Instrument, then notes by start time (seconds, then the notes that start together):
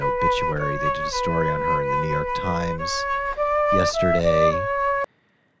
flute
0.00 B4
0.58 C#5
1.11 B4
2.78 C#5
3.36 D5
3.93 E5
4.23 D5
4.51 C#5